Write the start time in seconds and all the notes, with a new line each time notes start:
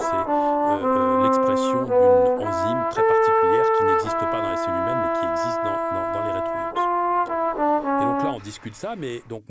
0.00 E4
0.26 D4
0.79 C4
1.86 B3
2.42 E4
2.95 A4
4.05 E4
6.75 F4
7.28 E4
7.55 D4
7.82 C#4